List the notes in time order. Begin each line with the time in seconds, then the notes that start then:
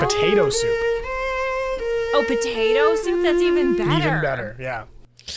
0.00 G#4
0.53 A#4
1.03 C5
1.79 A#4
2.54 A4
3.03 F4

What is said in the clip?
Potato soup, oh, potato soup. That's even better. even better. Yeah,